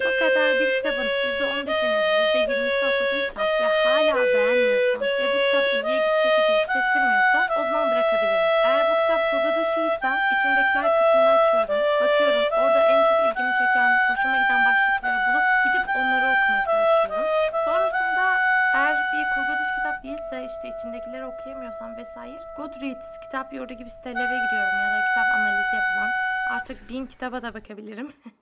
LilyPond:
\new Staff \with { instrumentName = "clarinet" } { \time 4/4 \tempo 4 = 72 c''4 cis''4 dis''4 cis''4 | dis''4 b'4 cis''4 dis''4 | fis''4 e''2. | g''4 e''4 d''4 e''4 |
fis''4 g''4 fis''4 g''4 | e''8 dis''8 e''8 fis''2~ fis''8 | e''1~ | e''4 fis''2. | }